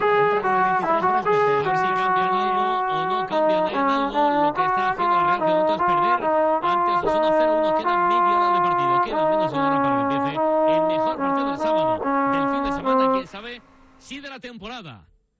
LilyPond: \new Staff \with { instrumentName = "trombone" } { \time 4/4 \tempo 4 = 145 gis'4 fis'4 e'8 fis'8 gis'4 | fis'1 | dis'4 cis'4 d'4 fis'4 | f'4 dis'4 f'4 dis'4 |
f'4 dis'2 f'4~ | f'2 dis'4 cis'4~ | cis'4 dis'2 cis'4 | dis'4 cis'2 c'4 | }